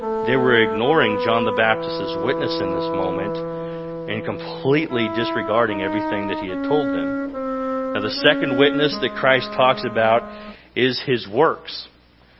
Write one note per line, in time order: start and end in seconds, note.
0.00 0.81 A3
0.82 1.63 B3
1.63 4.87 E3
4.88 5.66 E4
5.66 6.46 D#4
6.46 7.28 C#4
7.32 8.13 C4
8.14 8.90 C#4
8.90 10.53 G#3